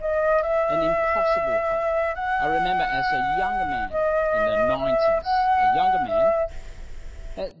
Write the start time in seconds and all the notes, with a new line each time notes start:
0.00 D#5
0.42 E5
2.15 F#5
3.90 D#5
4.78 E5
5.22 F#5
6.06 E5